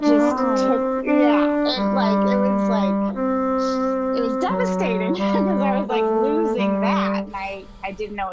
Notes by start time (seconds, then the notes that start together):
0.00 D4
0.35 C4
1.05 D4
1.76 G3
3.13 C4
4.48 F#3
5.17 G3
5.87 A3
6.56 G3